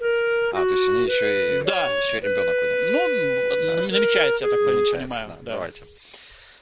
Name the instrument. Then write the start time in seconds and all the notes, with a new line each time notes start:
clarinet
0.00 A#4
0.53 F#4
1.07 B4
1.65 C#5
2.22 B4
3.90 A#4
4.40 G#4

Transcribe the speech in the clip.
а, то есть они еще и, Да. еще и ребенок у них. Ну, намечается, я так намечается, понимаю. да. да. Давайте.